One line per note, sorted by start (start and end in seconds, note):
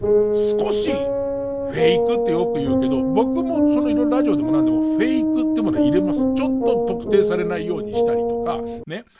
0.01 0.86 G#3
0.86 1.74 C#4
1.77 2.65 A#3
2.66 3.53 C4
3.53 4.41 D4
4.41 5.73 D#4
5.75 6.16 D4
6.16 6.60 C4
6.61 7.05 A#3
7.06 7.92 G#3
7.92 8.80 A#3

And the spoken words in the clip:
少しフェイクってよく言うけど、僕もそのいろいろラジオでも何でもフェイクってものは入れます。ちょっと特定されないようにしたりとか、ね、